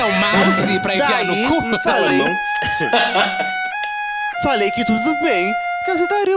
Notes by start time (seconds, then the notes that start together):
0.00 E5
0.64 F#5
1.86 G#5
3.10 F#5
3.71 G#5
4.33 F5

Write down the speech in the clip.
é um mouse pra enfiar Daí, no cu? falei, Não. falei que tudo bem, que eu daria